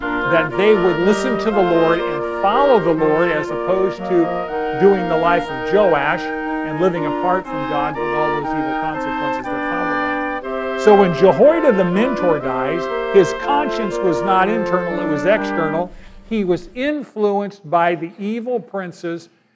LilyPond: <<
  \new Staff \with { instrumentName = "flute" } { \time 4/4 \tempo 4 = 121 ais'8 c''8 d''4 dis''4 f''8 dis''8 | d''4 c''2 d''4 | dis''4 fis''4 f''4 g''4~ | g''4. gis''8 ais''4 gis''4 |
ais''4 g''4 a''4 g''4~ | g''4 e''2 c''4 | d''4 e''2 f''8 e''8 | d''4 c''4 d''4 ais'4 | }
  \new Staff \with { instrumentName = "oboe" } { \time 4/4 f'4 ais'2 c''4~ | c''8 ais'4. a'4 ais'4~ | ais'1~ | ais'2. c''4 |
d''4 ais'4 c''4 d''4~ | d''4 c''2 a'4 | b'4 c''2.~ | c''8 ais'8 a'2 g'4 | }
  \new Staff \with { instrumentName = "clarinet" } { \time 4/4 d'8 dis'8 f'4 g'4 f'4~ | f'4 g'4 f'2 | ais4 dis'4. d'8 dis'4~ | dis'2 f'4 dis'4 |
f'4 dis'2 d'4~ | d'4 g'2 f'4~ | f'4 g'2 f'4~ | f'2 d'2 | }
  \new Staff \with { instrumentName = "bassoon" } { \time 4/4 ais,4 ais8 a8 g4 a4 | ais4 dis4 f4 ais4 | fis8 f8 dis4 ais4 dis4~ | dis4 dis'4 d'4 c'4 |
ais4 dis'4 c'4 b4~ | b4 c'2 f'4 | e'8 d'8 c'4 ais4 a4 | ais4 f4 fis4 g4 | }
>>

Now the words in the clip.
that they would listen to the Lord and follow the Lord as opposed to doing the life of Joash and living apart from God with all those evil consequences that follow that. So when Jehoiada the mentor dies, his conscience was not internal, it was external. He was influenced by the evil princes